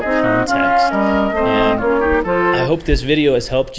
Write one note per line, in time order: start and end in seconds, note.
0.00 0.48 C4
0.00 0.45 D#4
0.00 0.22 G#4
0.00 0.45 D#5
0.23 0.45 F#4
0.45 1.34 C#4
0.45 0.91 C#4
0.45 0.90 F4
0.45 0.90 F5
0.90 1.31 G3
0.90 1.34 A#4
0.90 1.78 D#5
1.31 1.76 A3
1.31 1.81 C4
1.31 1.77 C5
1.77 2.24 A#3
1.77 2.00 C#4
1.77 1.99 F4
1.77 2.22 C#5
2.00 2.22 D#4
2.00 2.22 G4
2.24 2.69 F3
2.24 2.69 F4
2.24 2.68 A4
2.24 2.71 C5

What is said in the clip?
of context. And I hope this video has helped